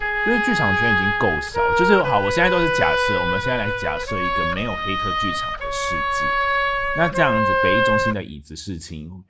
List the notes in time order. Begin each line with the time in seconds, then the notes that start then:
0.00 G#4
1.54 A#4
2.03 B4
4.06 C#5
4.55 D#5
5.60 C#5
7.13 C5